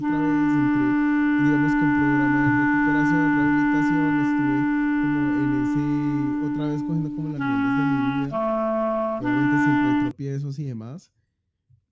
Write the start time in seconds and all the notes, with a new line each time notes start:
0.00 D4
7.36 C#4
8.29 A3
9.21 D4